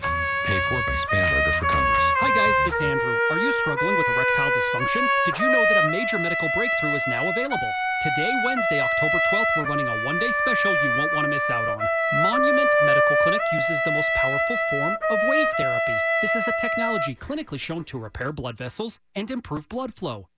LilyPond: \new Staff \with { instrumentName = "trumpet" } { \time 4/4 \tempo 4 = 112 cis''2 dis''4 cis''4 | c''4 ais'2 b'4~ | b'4 cis''4 dis''4 e''4~ | e''2 fis''2 |
e''2 d''2~ | d''2 e''4 d''4~ | d''4 e''2. | dis''4 e''2. | }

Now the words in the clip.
Paid for by Spanberger for Congress. Hi, guys, it's Andrew. Are you struggling with erectile dysfunction? Did you know that a major medical breakthrough is now available? Today, Wednesday, October 12th, we're running a one day special you won't want to miss out on. Monument Medical Clinic uses the most powerful form of wave therapy. This is a technology clinically shown to repair blood vessels and improve blood flow.